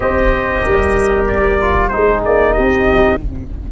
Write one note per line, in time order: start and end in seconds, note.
0.00 0.64 C4
0.00 1.59 G4
0.00 0.62 C5
0.00 1.26 D#5
0.62 1.92 G3
0.62 1.89 A#4
1.26 1.88 D5
1.60 1.91 F4
1.88 2.26 G#3
1.88 3.17 D#4
1.88 2.53 G#4
1.88 2.20 C5
2.24 2.57 A#3
2.24 2.53 D5
2.53 3.17 C4
2.53 3.17 G4
2.53 3.17 D#5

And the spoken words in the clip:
Als erstes haben wir solche sprudelnden